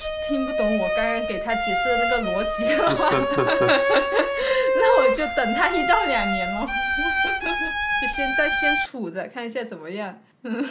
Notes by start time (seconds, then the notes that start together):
0.00 D#5
1.48 F5
2.22 D#5
2.95 C#5
4.43 C5
5.19 F5
6.67 G5
7.40 G#5
8.13 G5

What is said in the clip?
听不懂我刚刚给他解释的那个逻辑的话，那我就等他一到两年咯。就现在先处着，看一下怎么样。